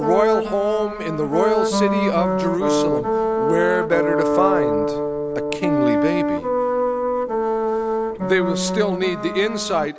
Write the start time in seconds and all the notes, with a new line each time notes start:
0.00 A3
0.44 G#3
1.30 A3
1.70 G3
2.15 F#3
2.58 D3
3.02 A3
3.88 D3
5.59 D4
6.41 B3
7.27 A3
8.19 F#3
9.00 G#3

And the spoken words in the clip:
royal home in the royal city of Jerusalem. Where better to find a kingly baby? They will still need the insight